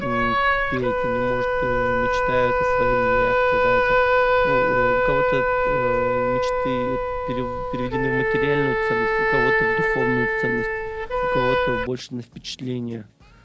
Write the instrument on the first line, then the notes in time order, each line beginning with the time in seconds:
oboe
0.00 C#5
0.81 B4
7.91 A4
11.09 B4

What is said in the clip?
петь, они, может, э, мечтают о своей яхте, знаете. Ну, э, у кого-то э, мечты переведены в материальную ценность, у кого-то в духовную ценность, у кого-то больше на впечатление.